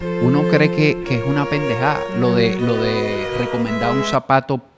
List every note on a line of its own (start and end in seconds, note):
0.00 1.02 F3
0.00 2.09 F4
0.00 1.03 A4
0.00 1.04 C5
1.03 2.07 A#3
1.03 2.59 A#4
1.03 2.58 C#5
2.07 2.60 F#3
2.07 3.63 F#4
2.58 3.12 B3
2.58 4.15 B4
2.58 3.62 D#5
3.17 3.66 A#3
3.63 4.15 G#3
3.63 4.15 G#4
3.63 4.15 E5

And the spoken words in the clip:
uno cree que, es una pendejada lo de, lo de recomendar un zapato